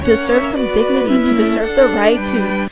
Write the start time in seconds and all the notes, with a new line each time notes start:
0.00 A#3 C#4 C#5 F#5
0.30 E5
0.54 B3 F#4 B4 D5
1.07 C#4 E4 E5
1.38 A4
1.60 D4 F#5
2.14 G3 B4 G5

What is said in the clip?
deserve some dignity to Mhm. deserve the right to